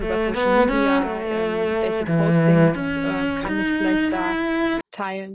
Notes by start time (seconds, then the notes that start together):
0.01 A3
0.34 B3
0.68 C#4
1.03 A3
2.07 E3
2.75 C#4
3.47 D#4
4.12 E4